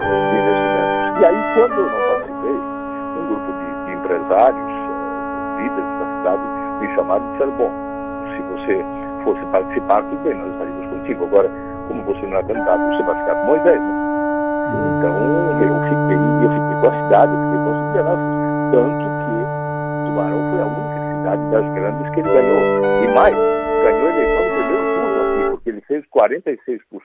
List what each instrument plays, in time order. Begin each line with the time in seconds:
0.00 tuba G3, trombone D4, horn B4, trumpet G5
1.11 tuba A3, horn A4, trumpet E5
1.68 trombone C#4, trumpet D5
1.94 trombone B3
2.23 trombone C#4, trumpet E5
12.50 tuba D4, trombone D4, trumpet F#5
14.74 tuba D3
22.23 tuba G3, horn B4, trumpet E5
22.82 trumpet F#5
23.07 trumpet G5
23.32 tuba A3, horn A4, trumpet E5
24.47 trombone C#4
25.04 horn G4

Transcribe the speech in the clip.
de investimentos. E aí, quando eu não participei, um grupo de, de empresários, eh, líderes da cidade, me chamaram e disseram, bom, se você fosse participar, tudo bem, nós estaríamos contigo. Agora, como você não é candidato, você vai ficar com Moisés, né? Hum. Então, eu fiquei, eu fiquei com a cidade, eu fiquei com as lideranças. Tanto que Tubarão foi a única cidade das grandes que ele ganhou. E mais, ganhou a eleição no primeiro turno aqui, porque ele fez 46%